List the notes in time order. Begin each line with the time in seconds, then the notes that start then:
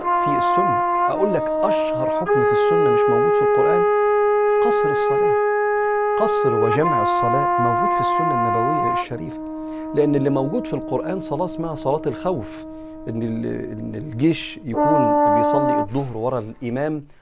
0.00 F4
1.13 D#4
2.25 G#4
6.81 F4
9.05 D#4
14.74 D4